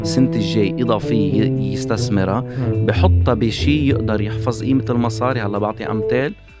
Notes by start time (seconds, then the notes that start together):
0.00 E3
1.01 D3
1.29 C3
1.96 B2
2.62 A2
2.93 F2
3.25 D2
3.58 E2
3.88 A2
5.84 A3